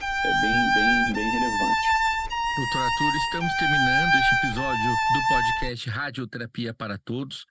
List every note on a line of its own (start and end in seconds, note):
0.00 1.13 G5
1.14 2.27 A5
2.30 3.40 A#5
3.40 4.53 G5
4.56 5.69 A5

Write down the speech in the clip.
é bem, bem, bem relevante. Doutor Arthur, estamos terminando este episódio do podcast Radioterapia para Todos.